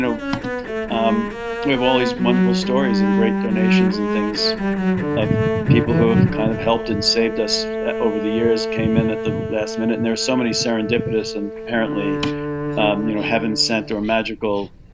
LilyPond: \new Staff \with { instrumentName = "cello" } { \time 4/4 \tempo 4 = 138 d'8 cis'8 b8 a8 gis4 ais4 | b4 fis4 g2 | fis4 gis4 a8 g8 fis8 d8 | a4 d8 e8 fis8 d8 a4~ |
a1~ | a1~ | a2. d4~ | d1 | }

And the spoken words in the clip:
know, um, we have all these wonderful stories and great donations and things of people who have kind of helped and saved us uh, over the years came in at the last minute and there are so many serendipitous and apparently um, you know heaven sent or magical